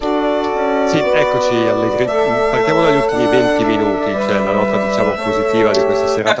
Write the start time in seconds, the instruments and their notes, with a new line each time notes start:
0.00 bassoon D4, saxophone F#4, horn A4, violin D5
0.54 bassoon C#4
1.02 bassoon B3, horn B4
1.56 horn D5
2.06 bassoon A3, saxophone A4, violin E5
2.60 horn C#5
3.08 bassoon D4, horn D5, violin F#5
3.62 violin E5
4.11 bassoon G3, saxophone B4
5.16 bassoon A3, saxophone A4, horn C#5
5.69 saxophone G4